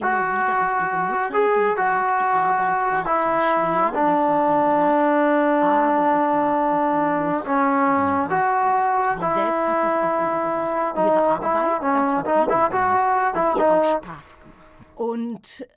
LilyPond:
\new Staff \with { instrumentName = "trombone" } { \time 4/4 \tempo 4 = 137 fis'2. gis'4 | fis'2. e'4~ | e'4 d'2.~ | d'1~ |
d'4 cis'2 fis'4~ | fis'4 e'2.~ | e'4 dis'4 e'4 cis'4 | dis'8 e'8 fis'4. e'8 dis'4 | }